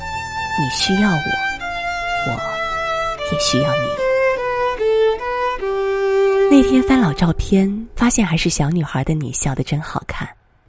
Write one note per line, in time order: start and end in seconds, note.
0.00 0.79 A5
0.79 1.59 G5
1.60 2.37 F5
2.37 3.17 E5
3.18 3.96 D5
3.96 4.36 C5
4.37 4.77 B4
4.78 5.18 A4
5.19 5.59 B4
5.59 7.19 G4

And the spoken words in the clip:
你需要我，我也需要你。那天翻老照片，发现还是小女孩的你，笑得真好看。